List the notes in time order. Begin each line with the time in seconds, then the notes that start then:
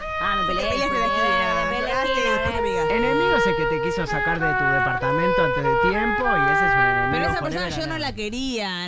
0.00 D#5
0.62 C#5
1.88 C5
2.52 A#4
4.07 G#4
4.39 F#4
5.00 B4
5.63 A#4
5.93 G#4
6.23 G4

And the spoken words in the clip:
ah, me Te peleé. peleaste en la esquina. me la y esquina, después te. Enemigo es el que te quiso sacar de tu departamento antes de tiempo y ese es un enemigo. Pero esa persona yo no la quería.